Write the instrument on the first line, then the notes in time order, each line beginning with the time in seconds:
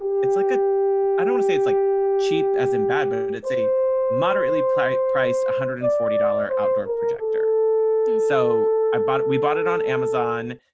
horn
0.00 G4
3.43 C5
5.81 D5
6.49 C5
6.86 A#4
7.18 A4